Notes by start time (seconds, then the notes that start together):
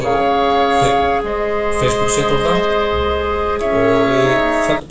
0.00 C#3 G#4 C#5 F5
1.23 G#3 C5 D#5
3.59 C#4 C#5 E5
4.22 D#4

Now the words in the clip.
og fe Facebook sitt alltaf og við heldum